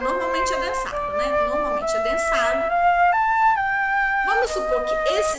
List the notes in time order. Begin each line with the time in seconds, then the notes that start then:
0.00 C5
0.91 D5
1.80 E5
2.69 F5
3.12 A5
3.55 G5
4.46 D#5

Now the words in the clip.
normalmente adensado, né? Normalmente adensado. Vamos supor que esse